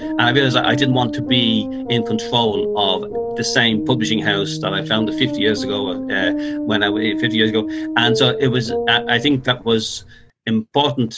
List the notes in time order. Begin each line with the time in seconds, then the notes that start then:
0.00 D#4
0.63 D4
1.26 C4
1.85 A#3
2.47 G#3
3.11 A#3
3.69 D#3
4.96 D#4
5.24 D4
5.56 C4
6.18 D4
6.79 D#4
8.02 A3
8.68 A#3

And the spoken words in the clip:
And I realized I didn't want to be in control of the same publishing house that I founded 50 years ago, uh, when I 50 years ago. And so it was, I think that was important